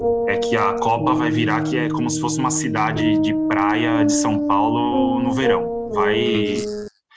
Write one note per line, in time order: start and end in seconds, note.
0.00 0.96 A#3
0.96 2.92 D#3
2.95 3.92 D#4
3.92 4.90 D4
4.91 5.40 C4
5.42 5.89 A#3
5.89 6.88 G#3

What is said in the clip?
é que a Copa vai virar que é como se fosse uma cidade de praia de São Paulo no verão. Vai, uhum.